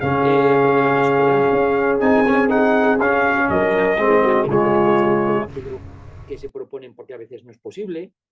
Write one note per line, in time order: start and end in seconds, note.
0.00 1.51 C#3
0.00 2.00 C#4
0.00 3.48 G#4
0.00 1.98 F5
1.52 2.00 C#4
1.99 2.98 C4
1.99 2.25 D#4
1.99 2.49 G#5
2.26 2.48 C#4
2.48 2.98 D#4
2.48 2.99 F#5
2.98 3.48 C#4
2.98 3.97 C#4
2.98 3.49 F5
3.49 3.97 F#3
3.49 4.01 A#4
3.49 4.48 D#5
3.97 4.46 G#3
3.97 4.47 C4
3.97 4.23 G#4
4.23 4.47 F#4
4.46 5.45 C#3
4.46 5.49 G#3
4.46 5.47 F4
4.46 5.49 C#5